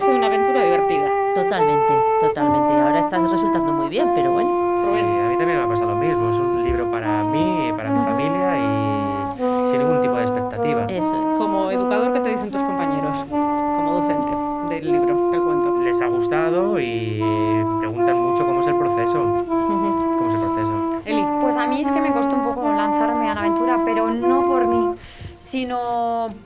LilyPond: \new Staff \with { instrumentName = "saxophone" } { \time 4/4 \tempo 4 = 77 g'2 a'4 d'4 | e'4 f'2.~ | f'4 dis'4 cis'2 | b4. ais8 dis'4 b4 |
cis'4 d'2 f'4~ | f'2 e'4 f'4~ | f'4 e'2 d'4 | cis'4 d'4 e'4 f'4 | }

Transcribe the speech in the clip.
sido una aventura divertida. Totalmente, totalmente. Y ahora estás resultando muy bien, pero bueno. Sí, a mí también me ha pasado lo mismo. Es un libro para mí, para mi familia y sin ningún tipo de expectativa. Eso es. Como educador, ¿qué te dicen tus compañeros? Como docente del libro, del cuento. Les ha gustado y preguntan mucho cómo es el proceso. ¿Cómo es el proceso? Eli. Pues a mí es que me costó un poco lanzarme a la aventura, pero no por mí, sino